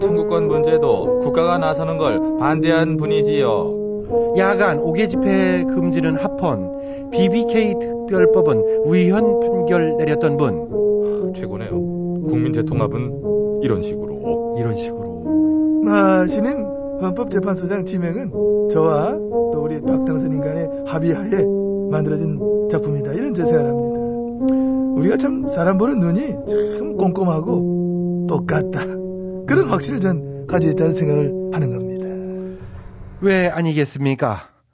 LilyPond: \new Staff \with { instrumentName = "tuba" } { \time 4/4 \tempo 4 = 59 gis8 ais8 b8 cis'8 dis'8 dis8 gis4 | ais4 c'4 cis'4 ais4 | a4 ais4. gis8 fis8 f8 | dis8 cis8 gis4 ais4 dis'4 |
cis'4 fis4 gis4 ais8 c'8 | cis'4 g4 gis4 ais4 | c'4 cis'4 gis8 fis8 f4 | fis4 cis4 fis2 | }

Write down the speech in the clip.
청구권 문제도 국가가 나서는 걸 반대한 분이지요. 야간 5개 집회 금지는 합헌, BBK 특별법은 위헌 판결 내렸던 분. 최고네요. 국민 대통합은 이런 식으로. 이런 식으로. 아, 신임 헌법재판소장 지명은 저와 또 우리 박당선 인 간의 합의하에 만들어진 작품이다. 이런 제 생각합니다. 우리가 참 사람 보는 눈이 참 꼼꼼하고 똑같다. 그런 확신을 전 가지고 있다는 생각을 하는 겁니다. 왜 아니겠습니까?